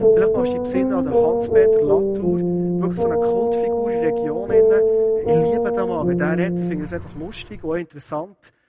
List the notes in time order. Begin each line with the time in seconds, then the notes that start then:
0.00 A3
0.35 B3
0.72 C4
1.10 A#3
1.51 A3
1.86 G3
2.21 F3
2.97 A#3
4.49 A3
5.25 A#3
6.01 F3